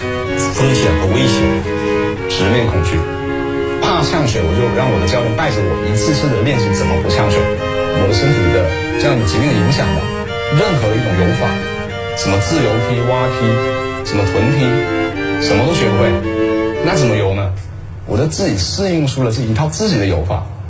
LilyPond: <<
  \new Staff \with { instrumentName = "violin" } { \time 4/4 \tempo 4 = 111 dis''8 cis''8 b'4 cis''4 b'4 | ais'4 gis'2. | dis''2 c''2 | ais'4 c''4 dis''4 f''4 |
g''8 gis''8 ais''2 f''4 | g''2 f''2 | e''2 a''4 f''4 | g''4 d''4 cis''4 d''4 | }
  \new Staff \with { instrumentName = "violin" } { \time 4/4 fis'4 gis'4 ais'4 gis'4 | fis'2 f'2 | ais'2 gis'2 | ais'4 gis'4 c''4 ais'4~ |
ais'4 dis''2 d''4 | dis''2 d''2 | c''2 a'2 | g'8 a'8 ais'4 a'2 | }
  \new Staff \with { instrumentName = "viola" } { \time 4/4 b8 cis'8 dis'4 e'4 dis'4 | cis'1 | dis'1~ | dis'2 gis'4 f'4 |
dis'8 f'8 g'8 gis'8 ais'2~ | ais'2. gis'8 g'8~ | g'2~ g'8 e'8 f'8 e'8 | d'4 g'8 f'8 e'4 fis'4 | }
  \new Staff \with { instrumentName = "cello" } { \time 4/4 b8 ais8 gis4 g4 gis4 | ais8 b8 cis'2. | g2 gis2 | g4 gis4 c'4 d'4 |
dis'4 dis8 f8 g8 gis8 ais4 | dis8 f8 g8 gis8 ais4 b4 | c'2 cis'4 d'8 c'8 | ais8 a8 g4 a4 d4 | }
>>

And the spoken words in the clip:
风险和危险。直面恐惧，怕呛水，我就让我的教练带着我一次次的练习怎么不呛水。我的身体的这样的疾病的影响吧，任何的一种游法，什么自由踢、蛙踢，什么臀踢，什么都学不会，那怎么游呢？我就自己适应出了这一套自己的游法，